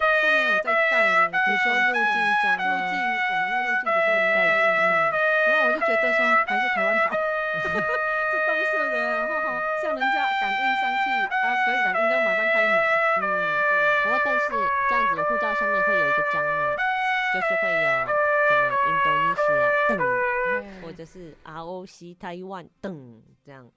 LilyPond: \new Staff \with { instrumentName = "trumpet" } { \time 4/4 \tempo 4 = 93 dis''4 e''4 fis''4 gis''4 | fis''2 e''2 | dis''4 e''4 fis''8 e''8 dis''4~ | dis''2.~ dis''8 g''8~ |
g''4. fis''4 e''4.~ | e''8 d''2 cis''4 d''8~ | d''2 fis''4 e''4 | d''4 cis''4 d''4 b'4 | }